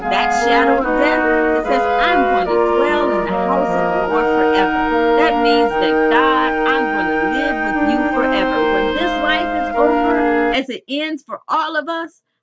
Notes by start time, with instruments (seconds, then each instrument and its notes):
0.00 bassoon G#3, clarinet B3, oboe G#4, flute F5
0.39 bassoon A#3, clarinet C#4
0.81 bassoon B3, clarinet D#4, oboe F#4, flute D#5
1.22 bassoon A#3
1.62 bassoon G#3, clarinet G#4, oboe B4, flute F5
2.05 clarinet F#4
2.44 bassoon A#3, clarinet F4, oboe A#4, flute D5
2.88 bassoon G#3
3.27 bassoon F#3, clarinet A#3, flute D#5
3.66 bassoon F3
4.07 bassoon D#3, clarinet D#4, flute F#5
4.88 bassoon A#3, flute F5
5.27 clarinet D4
5.68 bassoon D#3, clarinet D#4, flute G5
7.33 bassoon D#4
7.73 bassoon D4
8.11 bassoon C4, oboe C5
8.53 bassoon A#3
8.94 bassoon G#3, flute F5
9.73 bassoon A#3, clarinet D4, oboe A#4
10.14 oboe G#4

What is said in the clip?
that shadow of death. It says, I'm going to dwell in the house of the Lord forever. That means that God, I'm going to live with you forever. When this life is over, as it ends for all of us,